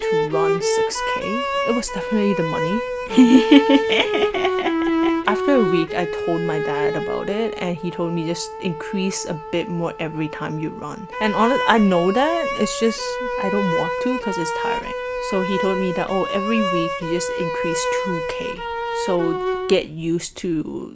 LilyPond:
\new Staff \with { instrumentName = "violin" } { \time 4/4 \tempo 4 = 97 a'8 g'8 a'8 b'8 cis''4 b'4~ | b'4 a'4. gis'8 fis'8 e'8~ | e'8 fis'4 gis'2~ gis'8~ | gis'8 a'2.~ a'8~ |
a'2 b'4 cis''4~ | cis''4 b'2 ais'4 | b'2 cis''4. b'8~ | b'2 ais'4 fis'4 | }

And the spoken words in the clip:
to run 6K. It was definitely the money. After a week, I told my dad about it, and he told me just increase a bit more every time you run. And on it, I know that it's just I don't want to because it's tiring. So he told me that oh, every week you just increase 2k. So get used to